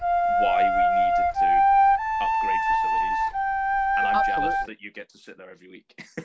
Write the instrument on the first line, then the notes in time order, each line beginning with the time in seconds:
flute
0.00 F5
1.34 G5
1.97 A5
3.32 G5